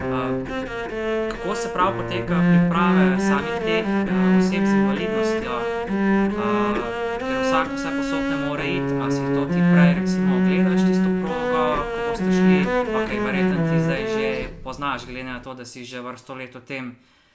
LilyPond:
\new Staff \with { instrumentName = "cello" } { \time 4/4 \tempo 4 = 133 c4 c'8 ais8 a4 ais4 | ais,4 f4 fis4 g8 ais8 | a8 g8 fis4 g4 a4 | ais4 g4 gis4 ais4 |
c'4 cis'2 cis4~ | cis4 f4 fis2~ | fis4 b4 ais4 fis4 | b8 a8 gis8 fis8 e4 a4 | }